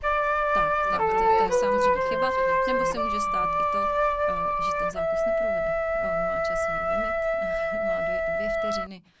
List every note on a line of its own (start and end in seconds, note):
0.02 0.98 D5
0.98 1.48 A4
1.49 1.95 B4
1.95 2.93 C5
2.95 4.92 D5
4.94 8.87 E5